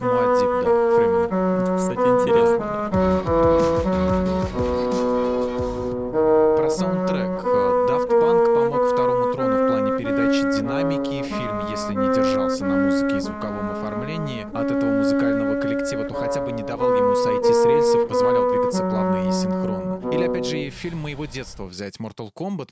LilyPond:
\new Staff \with { instrumentName = "bassoon" } { \time 4/4 \tempo 4 = 93 b4 ais4 fis4 b8 ais8 | gis8 fis8 e4 fis4 b,4~ | b,4. dis4 fis4 b8~ | b8 ais4 b4 c'4 cis'8~ |
cis'8 cis4 gis4 c'4 cis'8~ | cis'8 gis2 cis'4.~ | cis'4 cis4 b4 ais4 | b4 fis2 b,4 | }